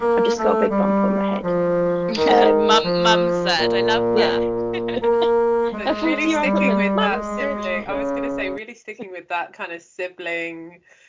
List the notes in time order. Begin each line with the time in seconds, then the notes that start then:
0.00 A#3
0.38 A3
0.69 G3
1.43 F3
2.15 D#3
2.83 F3
3.56 A#2
5.01 A#3
5.71 G#3
6.44 G3
7.11 G#3
7.88 C#3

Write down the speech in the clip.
I've just got a big bump on my head. Um, mum, mum said, I love that. Yeah. really sticking with that sibling. I was going to say, really sticking with that kind of sibling,